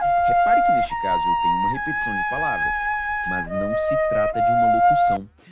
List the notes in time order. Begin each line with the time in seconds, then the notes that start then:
0.00 F5
0.89 A#5
1.73 G#5
3.46 D#5
4.32 F5